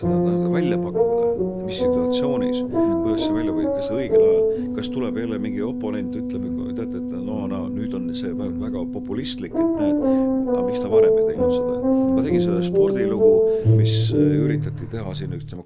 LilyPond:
\new Staff \with { instrumentName = "tuba" } { \time 4/4 \tempo 4 = 132 f2 ais4 fis4 | b2 e'4 dis'4 | cis'4 a4 b2~ | b1~ |
b1~ | b4 e'8 d'8 c'4 b4 | a4 b4 c'4 f4 | g4 a4 a,4 d4 | }